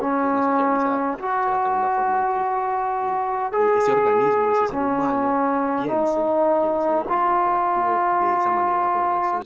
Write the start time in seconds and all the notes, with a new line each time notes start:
0.00 C#4
1.18 F#4
3.52 G#4
4.71 C#4
5.87 D#4
7.08 F4